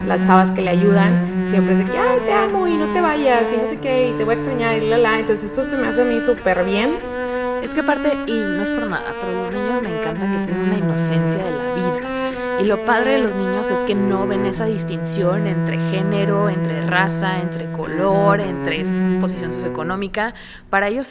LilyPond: \new Staff \with { instrumentName = "cello" } { \time 4/4 \tempo 4 = 96 fis4 f4 fis4 b8 a8 | gis4 a4 d2~ | d4 d'4~ d'16 ais4 b8.~ | b16 cis'4 d'4 ais4 b8 a16~ |
a16 g8 fis8 e4 b4 c'8 b16~ | b16 a4 b4 b,4 e8.~ | e1~ | e8 dis8 e8 cis8 fis4 b,4 | }